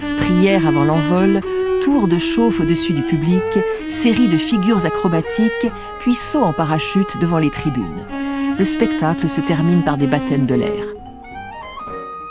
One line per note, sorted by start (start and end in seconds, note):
0.00 0.48 D4
0.48 0.92 E4
0.92 1.16 D4
1.18 1.42 E4
1.42 1.90 F#4
1.91 3.30 E4
3.30 3.77 A4
3.79 4.50 D#4
4.50 5.22 G#4
5.24 5.69 A#4
5.69 8.07 G#4
8.09 8.56 C#4
8.56 9.03 D#4
9.03 9.98 C#4
9.98 10.46 C4
10.48 10.95 G#3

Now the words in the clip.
prière avant l'envol, tour de chauffe au-dessus du public, série de figures acrobatiques, puis saut en parachute devant les tribunes. Le spectacle se termine par des baptêmes de l'air.